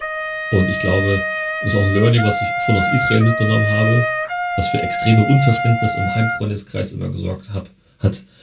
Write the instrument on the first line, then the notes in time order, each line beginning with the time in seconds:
trumpet
0.00 D#5
2.16 F5
3.19 D#5
4.29 F5